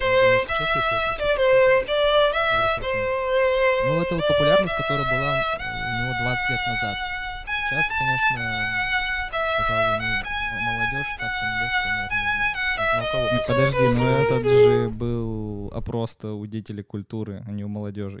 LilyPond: \new Staff \with { instrumentName = "violin" } { \time 4/4 \tempo 4 = 129 c''4 e''4. d''8 c''4 | d''4 e''4 c''2~ | c''4 d''4 e''2 | fis''1 |
gis''4 a''4 fis''2 | e''4. fis''8 gis''2 | fis''2 gis''4 fis''8 e''8 | dis''4 cis''8 b'8 ais'4 gis'4 | }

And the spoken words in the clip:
Ну, я думаю, сейчас, если опросить, то тоже где-то там на верхах он будет. Ну, это вот популярность, которая была э, у него 20 лет назад. Сейчас, конечно, пожалуй, ну, молодежь так Гондлевского, наверное, не знает. Нет, ну а кого Ну, после- Подожди, после но этот Гондлевского? же был опрос-то у деятелей культуры, а не у молодежи.